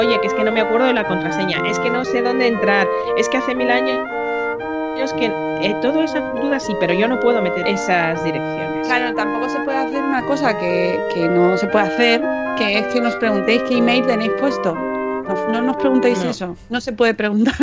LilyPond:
<<
  \new Staff \with { instrumentName = "trumpet" } { \time 4/4 \tempo 4 = 118 f''2 g''4 f''4 | dis''2 d''4 dis''4 | f''4 g''2.~ | g''8 gis''8 ais''4 f''2 |
g''2 gis''4 g''8 gis''8 | ais''2 f''4 g''4 | gis''4 g''8 f''8 dis''4 d''4~ | d''4 c''4 d''4 b'4 | }
  \new Staff \with { instrumentName = "horn" } { \time 4/4 c''4 ais'2 a'4 | ais'4 c''4 ais'4 g'4 | ais'1 | c''4 cis''4 c''4 ais'4~ |
ais'1 | dis''2 d''4 dis''4~ | dis''4 d''4 c''2 | b'4 g'4 a'4 g'4 | }
  \new Staff \with { instrumentName = "trombone" } { \time 4/4 f'8 c'8 d'4 dis'8 d'8 c'4 | g'4 f'2 dis'4 | d'4 dis'2.~ | dis'2. d'4 |
dis'2 f'4 dis'8 f'8 | g'8 gis'8 ais'2. | dis'8 f'8 g'2 gis'4 | g'8 f'8 dis'4 d'2 | }
  \new Staff \with { instrumentName = "tuba" } { \time 4/4 a4 ais4 dis4 f4 | g4 a4 ais4 c'4 | ais4 dis'4 dis4 dis'8 d'8 | c'8 ais8 gis8 g8 gis4 ais4 |
dis4 dis'4 d'4 dis'4 | dis8 f8 g8 gis8 ais4 dis'4 | c'4 b4 c'4 f4 | g4 c'4 fis4 g4 | }
>>